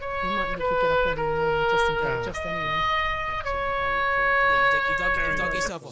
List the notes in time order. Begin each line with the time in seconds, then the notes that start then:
0.00 C#5
0.59 B4
1.16 A#4
2.33 D#5
3.44 C#5